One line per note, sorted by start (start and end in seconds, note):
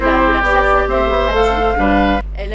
0.00 0.41 C4
0.00 0.42 E4
0.00 0.89 G4
0.00 0.43 C5
0.41 0.86 B3
0.41 1.32 G4
0.41 0.89 D5
0.87 1.09 C4
0.87 1.78 C5
0.87 1.34 E5
1.09 1.30 B3
1.30 1.74 A3
1.30 1.75 A4
1.30 2.21 F5
1.75 2.21 G3
1.75 2.20 D4
1.75 2.21 B4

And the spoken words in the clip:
la, de la façade démocratique, elle